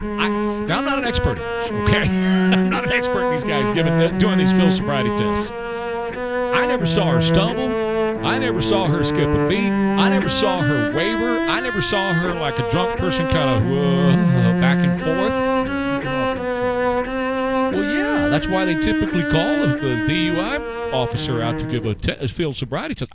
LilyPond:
\new Staff \with { instrumentName = "cello" } { \time 4/4 \tempo 4 = 88 gis4 cis'8 b8 ais8 gis8 fis4 | b4 gis8 e8 fis4 gis4 | ais4 b4 e4 a4 | a,4 d4 g4 c'8 d'8 |
e'4 f'4 ais4 c'4 | f2 c'4 cis'8 c'8 | b4 c'4 d'4 dis'4 | d'4 dis'4 ais4 dis4 | }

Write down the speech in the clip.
I now I'm not an expert in this. Okay, I'm not an expert in these guys giving uh, doing these field sobriety tests. I never saw her stumble. I never saw her skip a beat. I never saw her waver. I never saw her like a drunk person kind of uh, back and forth. Yeah, you can often tell when that's the case. Well, yeah, that's why they typically call the, the DUI officer out to give a, te- a field sobriety test.